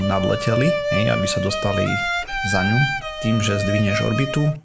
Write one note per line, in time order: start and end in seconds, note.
0.00 1.49 D5
1.49 1.86 D#5
1.86 2.24 F5
2.27 3.01 G5
3.01 4.53 D#5